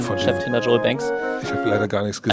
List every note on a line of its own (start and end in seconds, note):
0.00 0.47 C#3
0.00 0.46 F4
0.00 0.48 C#5
0.00 0.97 G#5
0.48 0.93 G#3
0.48 0.95 D#4
0.48 0.94 C5
0.93 1.16 A#3
0.93 1.17 C#4
0.93 1.41 A#4
0.93 1.42 F#5
1.17 1.42 C4
1.17 1.41 D#4
1.41 1.85 C#4
1.41 1.63 F4
1.41 1.63 G#4
1.41 1.85 F5
1.63 1.85 F#4
1.63 1.85 A#4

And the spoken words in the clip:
Cheftrainer Joel Banks. Ich habe leider gar nichts gesehen.